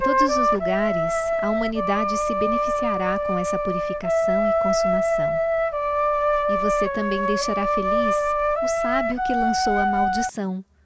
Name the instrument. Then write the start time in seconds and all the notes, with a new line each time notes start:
flute
0.00 C5
0.28 D5
0.59 E5
1.74 D5
4.01 E5
5.71 D5
6.84 C#5
7.41 D5
8.55 E5
9.15 F#5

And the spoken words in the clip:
todos os lugares, a humanidade se beneficiará com essa purificação e consumação. E você também deixará feliz o sábio que lançou a maldição,